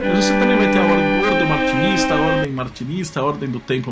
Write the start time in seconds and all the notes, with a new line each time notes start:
0.00 G3 D4 B4 G5
1.23 C4 D#4 C5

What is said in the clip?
Mas você também vai ter a Ordo Martinista, a Ordem Martinista, a Ordem do Templo